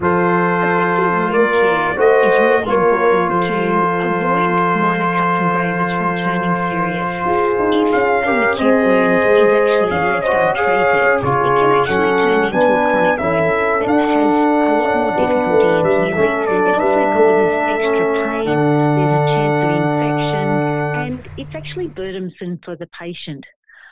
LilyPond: <<
  \new Staff \with { instrumentName = "trumpet" } { \time 4/4 \tempo 4 = 91 c''2 d''4 dis''4 | cis''4 c''2.~ | c''1 | f''4 dis''2 f''8 dis''8 |
f''4 cis''4 fis''4 gis''4 | e''4 fis''2. | e''4 d''8 e''2~ e''8 | fis''1 | }
  \new Staff \with { instrumentName = "horn" } { \time 4/4 a'2 ais'4 c''4 | ais'4 a'2.~ | a'2. gis'4~ | gis'8 ais'8 c''2 cis''8 c''8 |
cis''4 gis'4 a'4 b'4 | a'2. b'4~ | b'8 a'4 b'8 a'2~ | a'1 | }
  \new Staff \with { instrumentName = "trombone" } { \time 4/4 f'2. fis'4 | f'1~ | f'1~ | f'8 g'8 gis'2~ gis'8 fis'8 |
gis'4 f'4 cis'4 d'4 | e'4 d'2.~ | d'8 cis'8 d'2 cis'4 | d'1 | }
  \new Staff \with { instrumentName = "tuba" } { \time 4/4 f2 ais4 a4 | ais4 f2.~ | f2. f'8 dis'8 | cis'4 c'4 gis4 cis'4~ |
cis'4 cis4 fis4 b4 | cis'4 d'4. cis'8 b8 a8 | g8 a8 fis8 g8 a2 | d1 | }
>>